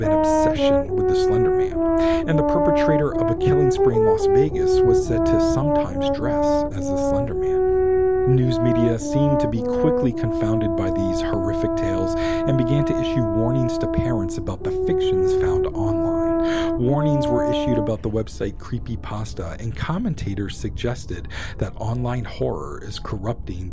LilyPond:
\new Staff \with { instrumentName = "horn" } { \time 4/4 \tempo 4 = 107 dis'4 cis'8 fis'4. e'4 | d'4. e'8 fis'8. g'16 a'8 g'8 | fis'4 e'4 d'8 cis'8 d'4 | cis'4 fis'2 e'4 |
d'4 b4 e'2~ | e'1~ | e'2 fis'2 | e'2 d'2 | }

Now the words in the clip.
an obsession with the Slender Man, and the perpetrator of a killing spree in Las Vegas was said to sometimes dress as the Slender Man. News media seemed to be quickly confounded by these horrific tales and began to issue warnings to parents about the fictions found online. Warnings were issued about the website Creepypasta, and commentators suggested that online horror is corrupting